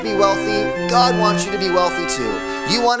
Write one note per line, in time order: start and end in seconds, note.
0.00 0.74 C3
0.00 0.71 E4
0.00 1.11 C5
0.00 0.75 G5
0.74 1.45 F3
0.74 1.45 F4
0.74 1.46 A5
1.11 1.45 D5
1.45 2.16 C4
1.45 2.88 G4
1.45 2.87 E5
1.45 2.17 G5
2.17 2.88 C#4
2.17 2.88 A5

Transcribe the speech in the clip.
be wealthy? God wants you to be wealthy too. You want